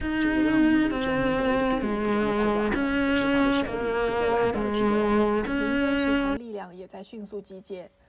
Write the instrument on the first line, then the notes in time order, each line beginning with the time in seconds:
cello
0.00 D#4
0.90 C4
1.81 G#3
2.74 C#4
3.65 A#3
4.54 G#3
5.46 C#4